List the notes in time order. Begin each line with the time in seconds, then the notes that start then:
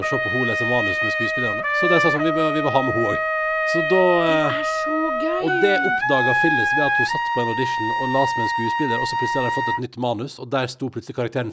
0.01 D#5
1.63 D5
2.18 D#5
5.46 F#5
6.00 G#5
7.08 A#5